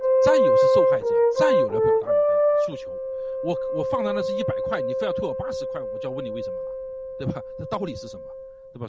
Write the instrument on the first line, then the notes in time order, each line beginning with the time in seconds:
horn
0.00 C5
1.01 A#4
1.35 C5
1.70 A4
2.06 D5
2.71 C5